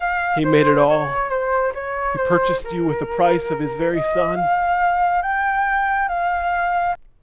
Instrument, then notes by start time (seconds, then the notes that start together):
flute
0.00 F5
0.43 C5
0.88 C#5
1.29 C5
1.74 C#5
2.16 C5
2.63 A#4
3.93 D#5
4.35 F5
5.22 G5
6.08 F5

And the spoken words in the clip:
He made it all. He purchased you with the price of His very Son.